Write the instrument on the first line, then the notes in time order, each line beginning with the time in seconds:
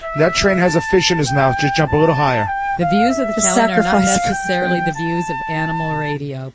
flute
0.01 E5
0.61 A5
1.25 G5
1.86 A5
2.47 G5
2.80 F5
3.09 E5
3.70 F5
4.31 G5
4.93 A5